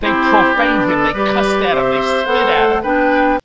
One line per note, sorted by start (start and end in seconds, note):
0.01 0.54 C4
0.01 0.56 E4
0.01 0.87 G4
0.01 0.54 C5
0.54 1.11 B3
0.54 1.12 D4
0.54 1.67 D5
0.87 1.13 A4
1.13 1.69 G3
1.13 2.25 G4
1.13 1.70 B4
1.70 2.26 C4
1.70 2.82 C5
1.70 2.25 E5
2.25 2.54 B3
2.25 2.82 A4
2.25 2.81 F#5
2.55 2.83 A3
2.82 3.40 B3
2.82 3.40 D4
2.82 3.38 B4
2.82 3.40 G5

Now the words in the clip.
They profaned him. They cussed at him. They spit at him,